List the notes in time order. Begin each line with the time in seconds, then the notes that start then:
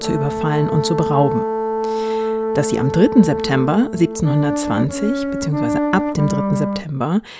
0.00 A3
4.22 D4
4.87 C#4
5.50 D4
6.15 G3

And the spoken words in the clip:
zu überfallen und zu berauben. Dass sie am 3. September 1720 bzw. ab dem 3. September